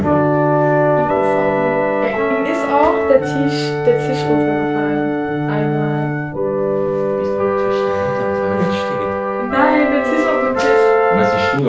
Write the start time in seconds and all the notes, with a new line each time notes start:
0.00 D3 D4 F#4 D5
1.07 G3 B4 E5
2.14 A3 C#4 A4
3.17 D3 D4 F#5
4.25 D4
5.27 D3
6.33 G3 B4 D5
7.37 G4
9.48 C4 C5 E5
10.02 B3
10.54 A3 A4 F5